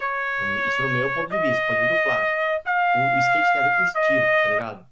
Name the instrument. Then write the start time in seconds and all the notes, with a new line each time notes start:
trumpet
0.00 C#5
1.30 D#5
2.65 F5
3.94 D#5